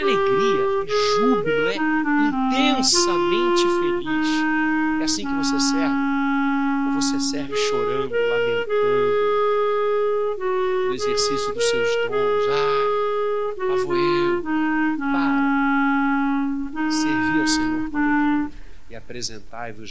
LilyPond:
\new Staff \with { instrumentName = "clarinet" } { \time 4/4 \tempo 4 = 104 g'4. gis'4 ais'8 dis'8 d'8 | c'4 f'2 dis'4~ | dis'4 cis'2.~ | cis'4 gis'4 ais'4 gis'4~ |
gis'2 fis'4 gis'4 | ais'4 gis'2~ gis'8 fis'8 | f'4 dis'4 cis'2~ | cis'4 dis'2 d'4 | }